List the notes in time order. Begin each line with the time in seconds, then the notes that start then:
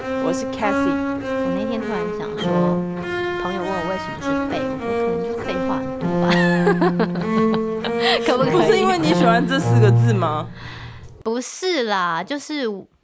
0.00 C4
0.60 C#4
1.20 C4
1.80 G#3
2.42 F3
3.02 F4
3.59 D#4
4.20 C#4
4.52 C4
4.79 A#3
5.44 C4
6.01 F3
7.22 A3
7.82 A#3
8.41 D#3
9.02 F3
9.62 A#2